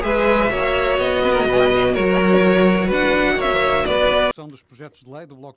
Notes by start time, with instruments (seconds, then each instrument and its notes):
0.00 cello G#3, viola G#4, violin B4 E5
0.49 cello A#3, viola F#4, violin C#5
0.98 cello B3, violin D#5
1.23 violin B4
1.32 violin A#4
1.45 cello B2, violin B4
1.92 cello F#3, violin A#4 C#5
2.86 cello D4, violin B4
2.92 violin F#5
3.36 cello A#3, violin C#5 E5
3.85 cello B3, violin B4 D5